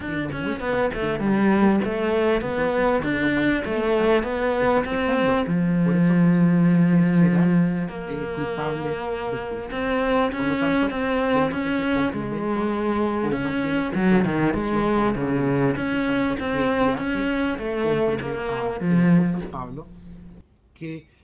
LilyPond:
\new Staff \with { instrumentName = "cello" } { \time 4/4 \tempo 4 = 99 d'8 cis'8 b8 a8 g4 a4 | b4 d'4 a4 b4 | c'4 f2.~ | f4 ais2. |
c'4 cis'4 c'4 cis'4 | gis2 cis'4 fis8 dis8 | gis4 cis4 cis'4 c'4 | cis'4 a4 ais4 f4 | }